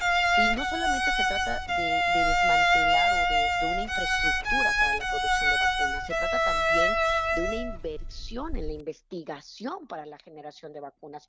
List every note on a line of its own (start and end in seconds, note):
0.00 0.56 F5
0.57 1.67 F#5
1.67 3.87 F5
3.87 4.42 F#5
4.44 4.99 G#5
4.99 6.09 F#5
6.09 7.76 E5